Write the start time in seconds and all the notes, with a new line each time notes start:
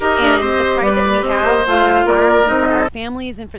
0.00 D#4 G4 A#4 D#5
0.20 D4
0.39 C4 C5
0.81 G3 B4 D5
1.21 C4 D#5
1.28 C5
1.44 A#3
1.66 A3 F4 F5
2.04 A#3 A#4 D5
2.44 C4 D#4 D#5
2.69 A4